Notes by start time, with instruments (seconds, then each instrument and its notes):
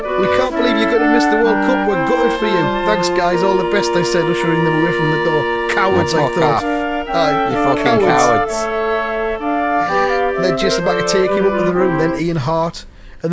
0.00 bassoon B3, clarinet F#4, oboe B4, flute D5
0.48 bassoon C#4, clarinet E4, flute E5
0.54 oboe A4
0.95 bassoon D4, clarinet D4, flute F#5
1.43 bassoon G3, oboe A#4, flute G5
1.87 bassoon C4, clarinet E4, oboe C5
2.15 bassoon A#3
2.36 bassoon A3, clarinet F4, flute A5
2.59 bassoon G3
2.82 bassoon F3
3.29 bassoon A#3, oboe D5, flute A#5
6.57 bassoon D4, clarinet A#4, flute F5
7.05 bassoon C#4, oboe E5, flute G5
7.29 clarinet A4
7.50 bassoon D4, oboe D5, flute F5
7.76 oboe C#5, flute E5
7.98 bassoon D3, oboe D5, flute F5
8.45 bassoon A3, oboe C#5, flute E5
9.39 bassoon D4, oboe D5, flute F5
9.87 bassoon B3, clarinet G4, flute G5
10.08 flute F5
10.34 bassoon C4, flute E5
10.58 clarinet A4, oboe C5
10.68 clarinet A#4
10.79 bassoon F3, clarinet A4, flute D5
11.26 bassoon G3, clarinet G4, oboe B4
11.50 clarinet F4
11.73 bassoon C3, clarinet E4, oboe G4, flute C5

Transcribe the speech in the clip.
we can't believe you're going to miss the World Cup. We're gutted for you. Thanks, guys. All the best, I said, ushering them away from the door. Cowards, I thought. off. Aye. You fucking cowards. cowards. Then Jason McAteer came up to the room, then Ian Harte, and